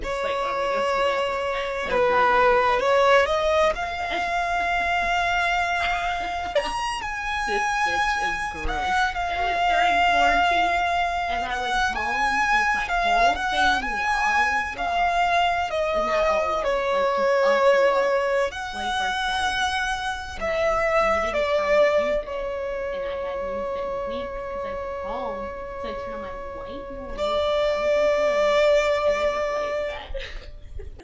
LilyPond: \new Staff \with { instrumentName = "violin" } { \time 4/4 \tempo 4 = 64 cis''2 b'4 cis''8 dis''8 | f''2. ais''8 gis''8~ | gis''4~ gis''16 fis''8 f''2~ f''16~ | f''16 fis''8 gis''4 f''8 fis''8 gis''4 f''16~ |
f''8. dis''4 cis''2 fis''16~ | fis''4.~ fis''16 e''4 d''4 cis''16~ | cis''1~ | cis''4 d''2. | }